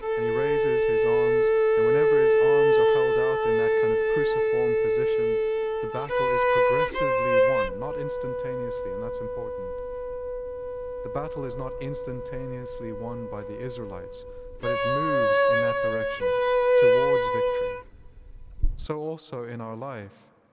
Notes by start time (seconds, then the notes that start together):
0.00 A4
6.08 B4
6.94 C5
7.68 B4
14.62 C#5
16.19 B4